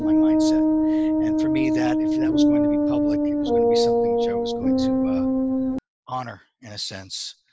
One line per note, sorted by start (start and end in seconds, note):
0.00 2.31 D#4
2.31 3.46 D4
3.46 4.62 A#3
4.62 5.77 C4